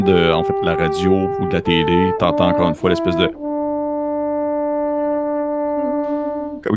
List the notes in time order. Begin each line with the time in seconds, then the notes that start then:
0.00 G4
1.65 A4
2.21 D4
2.77 E4
3.33 D4